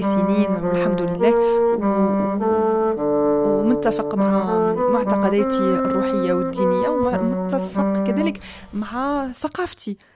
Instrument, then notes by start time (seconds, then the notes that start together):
bassoon
0.00 G3
0.60 F3
1.18 A#3
1.80 G3
2.38 A3
2.95 D3
4.15 G3
4.45 A3
4.74 B3
5.04 G3
5.36 C4
6.54 B3
7.10 F#3
7.73 G3